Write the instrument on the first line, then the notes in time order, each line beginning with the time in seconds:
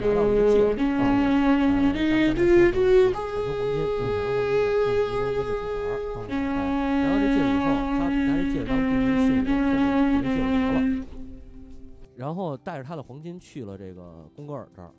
viola
0.00 G#3
0.77 C#4
1.94 D#4
2.36 F4
2.73 F#4
3.14 G#4
6.28 C#4
8.67 C4
9.46 C#4
10.23 C4